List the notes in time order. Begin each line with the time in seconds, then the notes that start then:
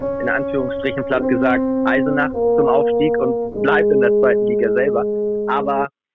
0.00 C#4
1.19 C4
2.34 A#3
3.54 G#3